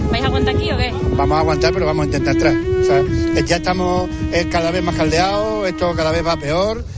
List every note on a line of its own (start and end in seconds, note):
0.00 0.87 G#4
0.88 2.19 F#4
2.19 2.63 E4
2.63 3.06 F#4
3.08 3.48 E4
3.48 6.76 D#4